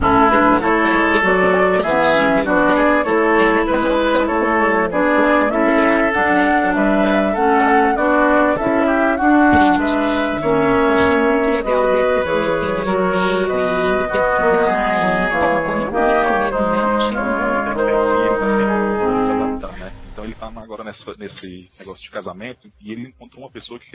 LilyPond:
<<
  \new Staff \with { instrumentName = "flute" } { \time 4/4 \tempo 4 = 98 a'8 b'8 cis''4 d''4 e''4 | d''4 cis''4 b'4 cis''4 | d''4 e''4 fis''4 e''4 | fis''4 d''4 e''4 fis''4 |
e''2. dis''4 | cis''2 dis''2~ | dis''4 cis''4 dis''8 cis''8 c''4 | cis''4 c''4 ais'8 gis'4. | }
  \new Staff \with { instrumentName = "oboe" } { \time 4/4 e'4 a'2 gis'4 | fis'8 gis'8 a'4 b'4 a'4 | gis'4 a'2 b'4 | a'4 fis'4 a'8 g'8 fis'4 |
b'4 cis''2 b'4~ | b'4 ais'4 b'4 fis'4 | gis'2 g'4 dis'4 | f'4 dis'2. | }
  \new Staff \with { instrumentName = "clarinet" } { \time 4/4 cis'8 d'8 e'4 fis'4 b8 cis'8 | d'4 e'2. | d'4 e'4 d'2 | cis'4 d'4 e'4 d'4~ |
d'4 cis'2 fis'4 | gis'4 fis'2 b4~ | b4 ais8 gis8 ais4 gis4~ | gis2 g4 c'4 | }
  \new Staff \with { instrumentName = "bassoon" } { \time 4/4 a,4 a8 gis8 fis4 e4 | b4 a4 gis4 a4 | b4 cis'4 d'4 g4 | a4 b4 cis'4 d'4 |
gis4 ais2 b4 | e4 fis4 b,4 b8 ais8 | gis8 fis8 e4 dis4 gis4 | cis4 dis2 gis,4 | }
>>